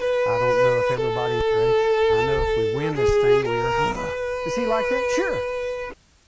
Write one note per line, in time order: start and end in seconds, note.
0.00 0.97 B4
0.97 2.93 A4
2.96 3.45 G#4
3.45 3.94 A#4
3.94 5.91 B4